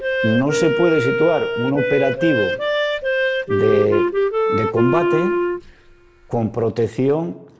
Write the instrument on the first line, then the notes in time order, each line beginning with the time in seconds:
clarinet
0.00 C5
0.47 A#4
1.74 B4
2.17 C5
2.58 D5
3.02 C5
3.47 G4
3.88 F4
4.11 G4
4.30 A4
4.73 F4